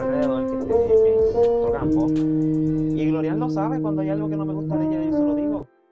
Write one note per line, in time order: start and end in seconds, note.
0.00 0.64 C4
0.69 0.87 A#3
0.87 1.32 A3
1.34 1.78 A#3
1.81 4.69 D#3
4.69 5.11 D#4
5.11 5.56 D4